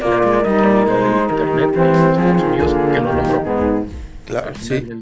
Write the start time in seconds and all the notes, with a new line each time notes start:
0.00 A#3 F4 A#4 D5
0.23 G#3
0.43 G3 D#4 D#5
0.64 D5
0.86 G#3 C5
1.08 G#4
1.28 D#3 G4 A#4
1.72 E3 C4 C5
2.15 F3 F4 G#4
2.38 D#3
2.59 D3 A#3
3.01 D#3 D#4 G4
3.43 G#2 B3 G#4